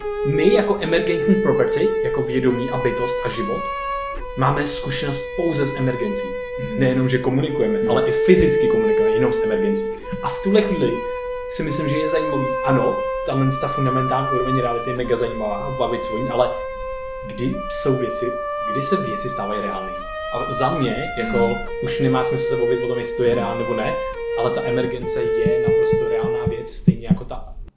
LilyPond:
\new Staff \with { instrumentName = "viola" } { \time 4/4 \tempo 4 = 72 gis'4 a'2 b'4 | cis''4 b'2.~ | b'4 a'2. | b'2 c''2 |
d''2 c''2~ | c''4 d''2. | dis''4 f''4 ais'2 | c''4 ais'4 a'2 | }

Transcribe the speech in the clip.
my jako emergentní property, jako vědomí a bytost a život, máme zkušenost pouze s emergencí. Mhm. Nejenom, že komunikujeme, Mhm. ale i fyzicky komunikujeme jenom s emergencí. A v tuhle chvíli si myslím, že je zajímavý, ano, tahle ta fundamentální úroveň reality je mega zajímavá bavit se o ní, ale kdy jsou věci, kdy se věci stávají reálnými. A za mě, jako Mhm. už nemá smysl se bavit o tom, jestli to je reál nebo ne, ale ta emergence je naprosto reálná věc, stejně jako ta